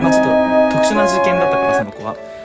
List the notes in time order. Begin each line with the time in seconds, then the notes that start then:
0.00 C4 D#4 D#5 G#5
0.92 C#4 F4 C#5
1.36 F#4